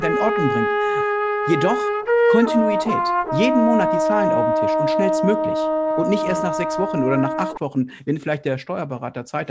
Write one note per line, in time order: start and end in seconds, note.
0.01 2.05 G#4
2.06 2.45 A#4
2.45 2.86 D#4
2.88 3.26 F4
3.26 7.55 D#4